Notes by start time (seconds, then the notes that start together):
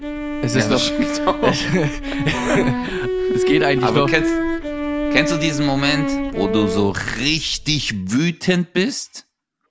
0.00 D4
2.01 C#4
2.30 B3
2.89 F#4
4.03 E4
4.62 D4
5.76 C#4
6.33 A3